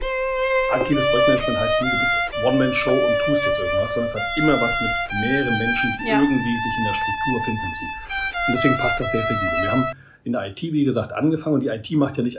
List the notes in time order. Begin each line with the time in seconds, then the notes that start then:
0.01 C5
0.92 D5
1.40 D#5
1.82 F5
2.31 D5
4.15 F5
5.09 G5
5.98 A5
8.09 G5
8.33 F5
8.55 E5
8.76 F5
9.01 E5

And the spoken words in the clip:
agiles Projektmanagement heißt nie, du bist One-Man-Show und tust jetzt irgendwas, sondern es hat immer was mit mehreren Menschen, die ja. irgendwie sich in der Struktur finden müssen. Und deswegen passt das sehr, sehr gut. Und wir haben in der IT, wie gesagt, angefangen und die IT macht ja nicht